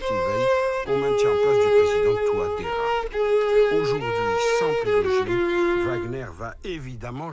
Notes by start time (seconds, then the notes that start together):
0.00 C5
0.85 G#4
2.62 A#4
3.12 G#4
4.00 A#4
4.84 G#4
5.04 F#4
5.27 F4